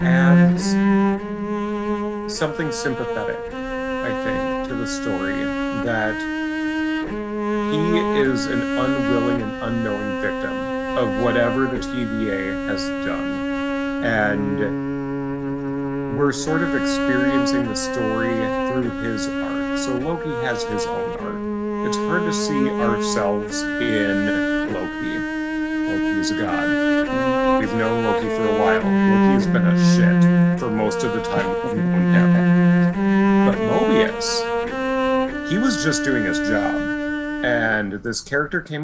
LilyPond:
\new Staff \with { instrumentName = "cello" } { \time 4/4 \tempo 4 = 51 f8 g8 gis4 ais4 c'4 | cis'4 dis'4 gis4 cis'4 | c'2 cis'2 | cis2 cis'4 c'4 |
cis'4 ais4 gis2 | d'4 dis'4. d'8 c'8 ais8 | a8 g8 f4 ais4 f4 | g8 a8 ais8 c'8 d'2 | }